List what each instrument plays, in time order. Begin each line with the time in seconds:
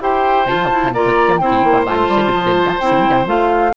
0.00 bassoon E4, clarinet G4, oboe C5, flute G5
0.47 clarinet F4, bassoon F4, flute A5
0.71 clarinet E4
0.93 bassoon A#3, clarinet F4, oboe D5, flute A#5
1.37 bassoon C4, clarinet E4, oboe C5, flute G5
1.63 bassoon A#3
1.87 bassoon A3, clarinet F4, flute A5
2.08 bassoon G3
2.33 bassoon F3
2.79 bassoon C4, clarinet E4, flute G5
3.25 bassoon A3, clarinet F4, flute F5